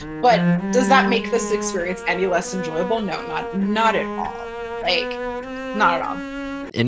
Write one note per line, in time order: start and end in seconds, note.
0.00 0.29 D#3
0.30 0.59 F3
0.59 1.18 G3
1.18 1.79 G#3
1.83 2.44 A#3
2.44 2.99 B3
2.99 3.59 A#3
3.64 4.25 G#3
4.26 4.85 A#3
4.85 5.43 B3
5.43 6.04 C4
6.04 6.65 C#4